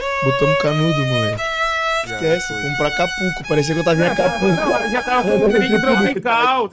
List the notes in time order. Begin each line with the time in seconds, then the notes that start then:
0.00 C#5
0.66 D#5
1.37 E5
2.06 F#5
3.44 G#5
5.49 F#5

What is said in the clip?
botamos canudo, moleque. Esquece, fomos pra Acapulco, parecia que eu tava em Acapulco. Não, já tava com o drink tropical.